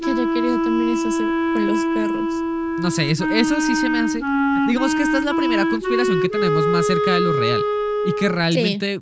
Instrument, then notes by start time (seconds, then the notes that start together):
clarinet
0.00 E4
3.17 D#4
4.20 C#4
4.74 D#4
5.27 E4
5.80 F#4
6.29 G#4